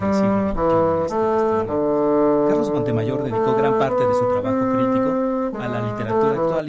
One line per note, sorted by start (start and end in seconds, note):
0.00 0.54 G3
0.55 1.09 E3
1.09 1.64 A3
1.66 3.29 D3
3.29 3.84 A3
3.87 4.42 B3
4.42 5.52 C4
5.52 6.07 G#3
6.07 6.34 A3
6.34 6.60 E3